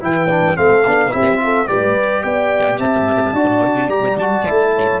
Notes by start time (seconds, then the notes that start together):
0.00 E3 E4 B4 G5
0.28 D4
0.55 A3 C4 A4 F5
0.85 B3 D4
1.09 C4 E4 G4 E5
1.36 F4
1.43 A4
1.67 G3 G4 B4 D5
2.23 B3 D5 G5
2.78 C4 E5 A5
3.33 D4 F#4 D5
3.88 G3 G4 A#5
4.18 F#4 A5
4.46 A3 E4
4.74 C#5